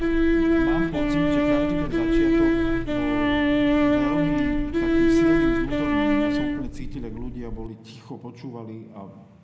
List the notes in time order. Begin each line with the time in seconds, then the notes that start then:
0.00 E4
0.92 D4
1.91 E4
2.85 D4
4.72 E4
5.69 D4